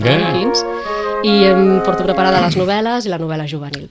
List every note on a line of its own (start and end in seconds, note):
0.00 0.21 C#4
0.00 0.83 F4
0.00 0.40 G#4
0.00 0.82 C#5
0.22 0.41 C4
0.40 0.82 A#3
0.40 0.61 A#4
0.63 1.03 C#5
0.82 1.25 G#3
0.82 2.47 G#4
0.82 1.24 D#5
1.03 1.24 C5
1.24 1.66 C#4
1.24 1.63 C#5
1.24 1.65 F5
1.63 2.07 C4
1.63 2.05 D#5
1.63 2.06 F#5
2.07 2.47 C#4
2.07 2.47 C#5
2.07 2.47 F5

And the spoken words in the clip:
dels rànquings, i em porto preparada les novel·les i la novel·la juvenil.